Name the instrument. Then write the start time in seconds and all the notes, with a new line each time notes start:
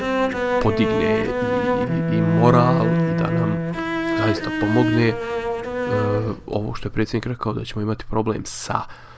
cello
0.00 C4
0.32 B3
0.63 A3
1.25 B3
1.87 E3
3.74 E4
4.39 D#4
5.02 A#3
5.64 B3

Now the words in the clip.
podigne i, i, i moral i da nam zaista pomogne ovo što je predsjednik rekao da ćemo imati problem sa